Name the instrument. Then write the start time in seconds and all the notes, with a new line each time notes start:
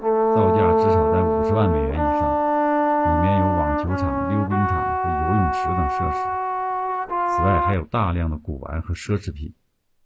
trombone
0.00 A3
1.94 D4
3.87 C#4
4.50 F#4
7.09 F4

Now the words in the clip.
造价至少在五十万美元以上。里面有网球场、溜冰场和游泳池等设施，此外还有大量的古玩和奢侈品。